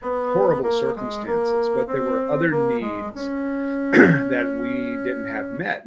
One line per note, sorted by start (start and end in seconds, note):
0.02 0.62 B3
0.62 0.93 A#3
0.95 1.26 G#3
1.26 1.86 A#3
1.86 2.49 C4
2.50 2.80 A#3
2.80 3.11 G#3
3.14 5.62 C#4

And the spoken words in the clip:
horrible circumstances, but there were other needs that we didn't have met.